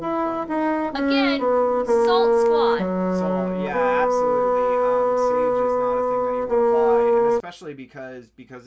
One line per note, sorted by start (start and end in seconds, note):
0.00 0.46 E4
0.48 0.92 D#4
0.92 1.38 C#4
1.38 1.84 B3
1.85 2.78 A#3
2.78 3.70 F#3
3.71 6.48 B3
6.48 7.40 A#3